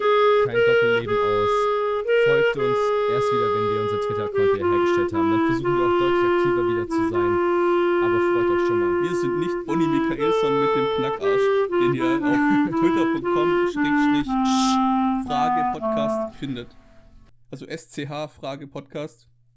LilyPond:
\new Staff \with { instrumentName = "clarinet" } { \time 4/4 \tempo 4 = 118 gis'4 ais'4 gis'2 | ais'4 gis'2.~ | gis'8 g'8 f'4 e'4 f'4~ | f'4. e'8 f'2~ |
f'2. e'4 | a'2 g'4 f'8 e'8 | d'4 e'4 f'4 d'4 | c'2 b4 a4 | }